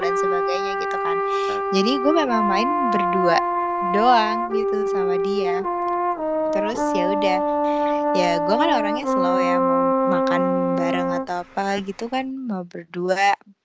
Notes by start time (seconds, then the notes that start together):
0.00 G4
2.27 F4
4.50 G4
5.63 F4
6.17 D#4
6.76 D4
9.02 C4